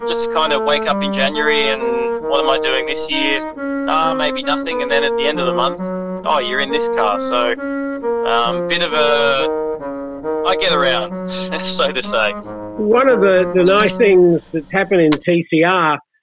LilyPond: \new Staff \with { instrumentName = "bassoon" } { \time 4/4 \tempo 4 = 135 ais4 a4 g4 a4 | ais4 dis2 dis'4 | cis'4 c'4 cis'8 b8 ais4 | f4 fis4 gis4 ais4 |
c'4 cis'4 ais4 f4 | ais4 dis4 cis4 dis4 | f4 fis2 gis4 | gis,4 cis8 dis8 f8 cis8 fis4 | }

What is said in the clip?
just kind of wake up in January and what am I doing this year? Uh, maybe nothing. And then at the end of the month, oh, you're in this car. So um, bit of a, I get around, so to say. One of the, the nice things that's happened in TCR